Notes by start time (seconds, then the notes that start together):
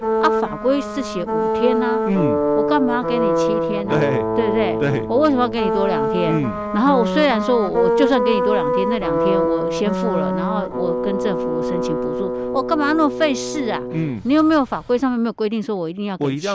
0.00 A3
0.44 G#3
1.25 A3
2.13 D3
3.00 E3
3.83 A2
5.55 A3
6.41 G#3
6.84 F#3
7.27 G#3
7.73 A#3
8.12 B3
9.00 E3
9.83 F#3
10.69 B2